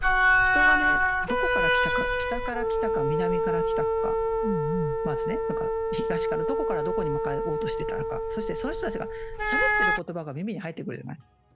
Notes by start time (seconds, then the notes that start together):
0.02 F#4
1.28 B4
2.52 A4
9.38 G#4